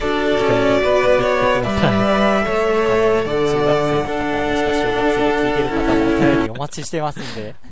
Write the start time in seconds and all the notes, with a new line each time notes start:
0.00 D4 F#4 A4 D5
0.39 C#4
0.83 B3 B4
1.20 C#5
1.62 G3 B4 D5 E5
2.41 A3 A4 C#5
3.24 D3 D5 F#5
4.05 D4 A4
5.69 C#4 E4